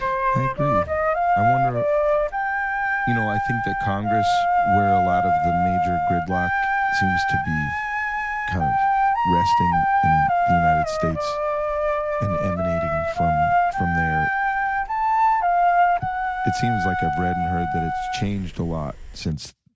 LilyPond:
\new Staff \with { instrumentName = "flute" } { \time 4/4 \tempo 4 = 105 c''4 d''8 dis''8 f''4 d''4 | g''2. f''4~ | f''2. g''4~ | g''4 gis''2 g''4 |
ais''4 g''4 f''4 dis''8 d''8~ | d''2 e''4 f''4 | g''2 a''4 f''4 | fis''1 | }